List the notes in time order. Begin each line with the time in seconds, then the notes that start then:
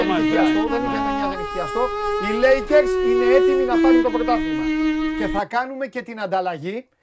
0.00 D#4
0.67 C#4
1.34 G#4
2.69 F#4
3.71 E4
4.07 D#4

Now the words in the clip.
αν Thomas είχε χιαστό. Bryant, Δεν είχε ναι. με νοιάζει αν είχε χιαστό. Οι Lakers είναι έτοιμοι να πάρουν το πρωτάθλημα. Και θα κάνουμε και την ανταλλαγή.